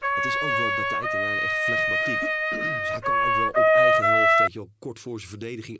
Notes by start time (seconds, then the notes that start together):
0.02 C#5
1.02 D#5
3.02 C#5
3.54 D#5
4.01 E5